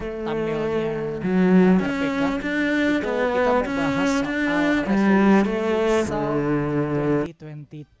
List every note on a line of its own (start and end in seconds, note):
0.00 1.21 A3
1.23 1.79 F#3
1.79 2.40 C#4
2.42 3.02 D4
3.04 3.64 B3
3.65 4.25 C#4
4.25 4.85 D4
4.86 5.45 G3
5.45 6.06 A3
6.06 7.26 D3